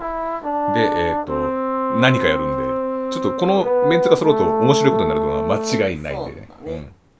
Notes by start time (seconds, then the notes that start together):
0.00 E4
0.43 D4
1.26 C4
3.62 B3
4.21 A3